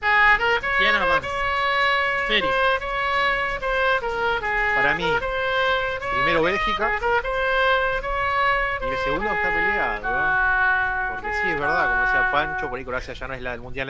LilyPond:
\new Staff \with { instrumentName = "oboe" } { \time 4/4 \tempo 4 = 150 gis'4 ais'8 cis''4 c''8 cis''4~ | cis''2 c''4 cis''4~ | cis''4 c''4 ais'4 gis'4~ | gis'8 ais'8 c''2 cis''4 |
dis''4 gis'8 ais'8 c''2 | cis''2 c''4 gis'4~ | gis'4 fis'2. | gis'4 fis'2. | }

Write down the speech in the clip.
¿Quién avanza? Feri. Para mí, primero Bélgica. Y el segundo está peleado, ¿eh? Porque sí, es verdad, como decía Pancho, por ahí Croacia ya no es la del mundial